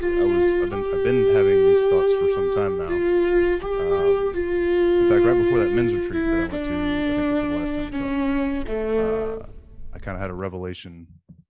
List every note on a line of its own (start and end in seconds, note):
0.00 0.71 F4
0.71 2.88 G4
2.88 3.60 F4
3.61 4.33 G4
4.33 6.12 F4
6.12 6.48 E4
6.51 7.92 D4
7.92 8.64 C#4
8.67 9.39 A3